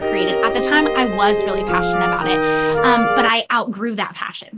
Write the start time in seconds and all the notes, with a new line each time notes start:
0.00 D#4 G4 A#4 D#5
0.25 C#4
0.53 C4 C5
0.82 A#3
1.09 G#3 G#4
1.37 G3
1.66 F3 F5
1.92 D5
2.19 D#3 A#4 D#5 G5
2.73 A#3 D5 F5
3.04 G#4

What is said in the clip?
created. At the time i was really passionate about it um, but i outgrew that passion.